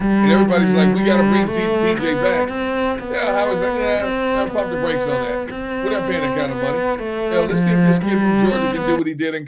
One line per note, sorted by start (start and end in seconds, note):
0.00 0.48 G3
0.48 0.97 F#3
0.97 1.47 G3
1.47 1.97 A3
1.98 2.48 B3
2.48 2.98 C4
2.99 3.99 B3
3.99 4.47 C4
4.47 5.47 B3
5.50 6.48 C4
6.48 6.98 B3
6.98 7.48 A3
7.51 8.01 F3
8.02 8.51 G3
8.51 8.75 C4
8.75 8.99 B3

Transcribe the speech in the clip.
and everybody's like, "We got to bring TJ back." Yeah, Howard's like, "Yeah, no, pump the brakes on that. We're not paying that kind of money. You know, let's see if this kid from Georgia can do what he did in